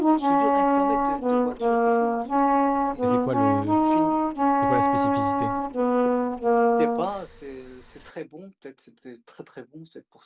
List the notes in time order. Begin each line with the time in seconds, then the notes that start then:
0.00 D#4
0.17 C#4
1.18 B3
1.57 A#3
2.25 C#4
2.95 B3
3.29 C#4
3.64 D#4
4.32 C#4
5.71 B3
6.38 A#3